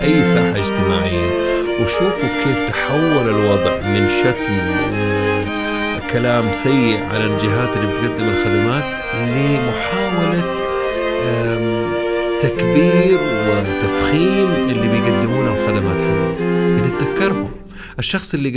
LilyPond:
<<
  \new Staff \with { instrumentName = "violin" } { \time 4/4 \tempo 4 = 110 f''4 dis''2 d''4 | f''4 g''4 dis''4 f''4 | g''4 gis''4 g''4 f''4~ | f''4 dis''2 f''4 |
g''4 f''2 dis''4~ | dis''4 d''2 c''4 | f''4 g''8 f''8 dis''4 d''4 | c''4 ais'4 gis'4 g'4 | }
  \new Staff \with { instrumentName = "violin" } { \time 4/4 a'4 ais'4 c''4 ais'4~ | ais'4 d''4 c''4 ais'4~ | ais'4 gis'4 dis''4 ais'4~ | ais'1 |
dis''2 d''4 c''4~ | c''4 ais'2 a'4 | c''4 g'2~ g'8 f'8 | dis'8 f'8 g'4 f'4. e'16 d'16 | }
  \new Staff \with { instrumentName = "viola" } { \time 4/4 c'4 g'4 f'4. gis'8 | d'4 g'2 f'4 | dis'8 d'8 dis'2 d'4~ | d'4 g'2 f'4 |
c''2 ais'8 gis'8 g'4 | f'1~ | f'8 dis'8 d'4 c'4 b4 | c'2. d'8 ais8 | }
  \new Staff \with { instrumentName = "cello" } { \time 4/4 f4 g4 a4 ais4~ | ais4 b4 c'4 d'4 | dis'4 c'4 gis4 ais4~ | ais4 dis4 dis'4 d'4 |
c'8 ais8 a4 ais8 g8 c'8 ais8 | a4 ais2 f4 | a4 b4 c'4 g4 | gis4 e4 f4 ais8 g8 | }
>>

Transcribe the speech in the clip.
أي ساحة اجتماعية وشوفوا كيف تحول الوضع من شتم وكلام سيء على الجهات اللي بتقدم الخدمات لمحاولة تكبير وتفخيم اللي بيقدموا لهم خدمات حلوة. بنتذكرهم. الشخص اللي